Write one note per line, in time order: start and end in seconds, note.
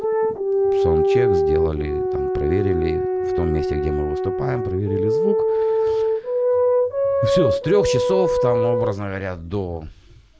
0.00 0.34 A4
0.36 1.74 G4
1.74 4.84 F#4
4.85 6.23 A4
6.23 6.90 B4
6.90 7.59 C#5
7.61 8.96 B4